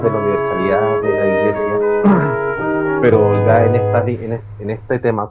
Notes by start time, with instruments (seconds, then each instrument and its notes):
0.00 tuba C#3, trombone E4, horn G#4, trumpet C#5
0.53 tuba G#3
1.02 tuba G3, trombone D#4, horn A#4, trumpet D#5
1.53 tuba G#3, horn G#4, trumpet C#5
1.81 trumpet B4
2.05 tuba C#3, trombone E4, trumpet A#4
2.57 tuba D#3, trombone D#4, horn G4
2.86 trombone C#4
3.04 tuba G#2, trombone B3, horn D#4, trumpet G#4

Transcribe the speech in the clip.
de la universalidad de la iglesia, pero ya en, esta, en, en este tema,